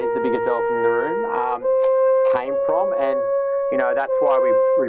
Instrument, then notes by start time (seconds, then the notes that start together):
horn
0.00 A#4
1.60 C5
2.45 C#5
4.06 C5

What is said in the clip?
is the biggest elephant in the room, um, came from. And you know that's why we, we